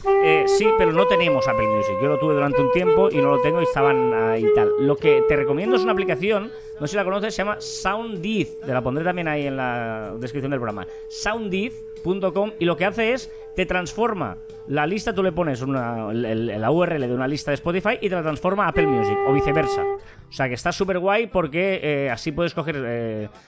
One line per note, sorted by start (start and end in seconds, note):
0.04 0.61 G4
0.61 0.92 A4
0.94 1.24 B4
1.24 2.49 C5
2.50 2.81 B4
2.82 3.13 A4
3.13 3.76 B4
3.77 4.38 A4
4.38 4.99 G#4
4.99 5.62 A4
5.62 6.24 F#4
6.24 18.72 A4
18.72 19.97 G4